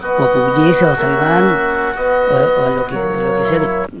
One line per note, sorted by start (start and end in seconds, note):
0.00 0.97 B3
0.00 3.39 F#4
0.00 0.97 D#5
0.97 1.94 A#3
0.97 1.95 C#4
0.97 1.94 E5
1.95 2.91 B3
1.95 2.93 B3
1.95 2.90 D#5
2.90 3.87 F#3
2.90 3.87 A#3
2.90 3.87 C#5
3.42 3.87 E4